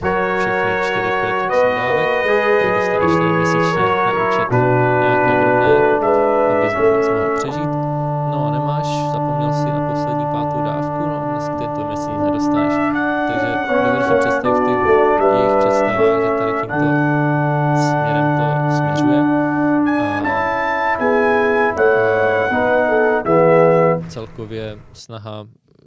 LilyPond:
<<
  \new Staff \with { instrumentName = "trumpet" } { \time 4/4 \tempo 4 = 80 cis''2 dis''2 | cis''2 b'2 | e''2 fis''2~ | fis''1~ |
fis''8. e''8 fis''2 d''8.~ | d''16 e''2 fis''4.~ fis''16~ | fis''2~ fis''8 gis''8 a''4 | gis''4 fis''2 e''4 | }
  \new Staff \with { instrumentName = "horn" } { \time 4/4 ais'2 b'2~ | b'4 ais'4 fis'2 | b'4 a'2.~ | a'1~ |
a'2~ a'16 cis''4 fis'8.~ | fis'16 b'4 a'2~ a'8.~ | a'1 | gis'4 cis''4 b'8 a'8 gis'4 | }
  \new Staff \with { instrumentName = "trombone" } { \time 4/4 fis'2. gis'4~ | gis'4 fis'8 e'8 d'2~ | d'4 cis'4 d'2~ | d'1~ |
d'2~ d'16 cis'4 d'8.~ | d'4~ d'16 cis'4 d'4.~ d'16~ | d'2. e'4~ | e'2 dis'4 b4 | }
  \new Staff \with { instrumentName = "tuba" } { \time 4/4 fis2 b8 ais8 gis8 fis8 | e4 fis4 b,4 b8 a8 | gis4 a4 d2~ | d1~ |
d16 d'4. cis'8 b8 ais8 b8 a16~ | a16 g4 a4 d4.~ d16~ | d4~ d16 d'4.~ d'16 cis'4 | b4 a4 b4 e4 | }
>>